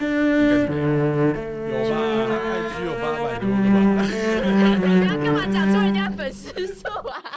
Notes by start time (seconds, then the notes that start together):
0.00 D4
0.68 D3
1.35 A3
2.72 A#3
3.40 G3
4.10 A3
4.42 G3
4.76 F#3
5.08 D3
5.43 G3